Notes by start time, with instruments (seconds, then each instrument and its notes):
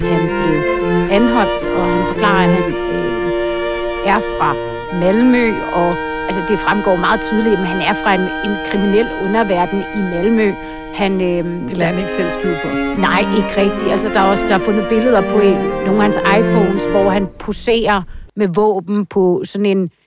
0.00 cello F3, viola F4, violin A4 C5
0.26 cello G3, violin A#4
0.55 cello A3, violin C5
0.80 cello F3, violin A4
1.07 cello A#3, violin A#4 D5
1.61 cello A#2, viola D4, violin F4 A#4
2.14 cello F3, viola F4, violin A4 C5
2.70 cello A#3, violin A#4 D5
4.32 cello A#2
4.82 cello D#3, viola D#4, violin G5
11.86 cello C4, violin G#4 D#5
12.41 viola C#4, cello C#4, violin F5
12.96 cello G3, violin A#4 D#5
13.52 cello G#3, viola C4, violin G#4
13.77 violin F#4
14.04 cello A3, violin F4 F5
14.59 viola A#3, cello A#3, violin D5
15.12 cello G3, violin G4
15.67 cello D#3, violin C5
16.20 cello F3, viola A3, violin F4
16.73 cello A#2, viola D4, violin A#4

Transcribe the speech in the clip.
han blev anholdt, og han forklarer, at han øh, er fra Malmø, og altså det fremgår meget tydeligt, at han er fra en, en kriminel underverden i Malmø. Han, øh, Det lader han ikke selv skjul på. Nej, ikke rigtigt. Altså, der er også der er fundet billeder på en, nogle af hans iPhones, hvor han poserer med våben på sådan en,